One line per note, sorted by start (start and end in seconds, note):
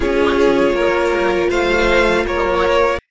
0.00 0.72 C#4
0.00 2.99 F4
0.00 0.75 G#4
0.00 1.50 C#5
0.72 1.47 A#3
0.72 1.49 A#4
1.49 2.25 A3
1.49 2.24 C5
1.49 2.25 F5
2.25 2.99 A#3
2.25 2.99 A#4
2.25 2.99 C#5